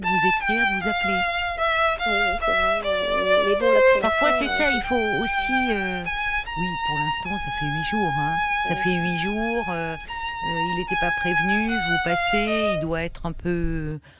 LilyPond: \new Staff \with { instrumentName = "violin" } { \time 4/4 \tempo 4 = 149 a''4 g''4 f''2 | e''4 f''4 e''4 d''4~ | d''4 c''4 e''4 fis''4 | g''2. gis''4 |
ais''2 gis''2~ | gis''1~ | gis''4 ais''2 gis''4~ | gis''4 fis''4 f''4 dis''4 | }